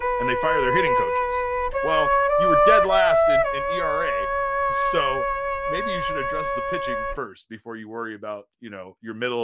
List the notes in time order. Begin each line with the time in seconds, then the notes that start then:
0.00 B4
1.72 C#5
2.29 D5
2.88 E5
3.44 C#5